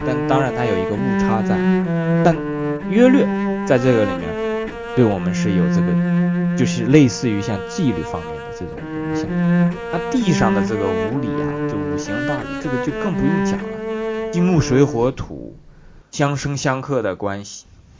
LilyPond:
\new Staff \with { instrumentName = "cello" } { \time 4/4 \tempo 4 = 128 d4 a4 g4 fis4 | e4 d4 g2 | c'4 a4 ais4 f4~ | f2~ f8. ais4~ ais16~ |
ais2~ ais8. dis4 f16~ | f8. ais4 g4 a4 d16~ | d4.~ d16 d'8. cis'8 b8 a8 | g4 a2 d4 | }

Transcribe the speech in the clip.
但当然它有一个误差在，但约略在这个里面对我们是有这个，就是类似于像纪律方面的这种影响的。那地上的这个五理啊，就五行道理，这个就更不用讲了。金木水火土相生相克的关系，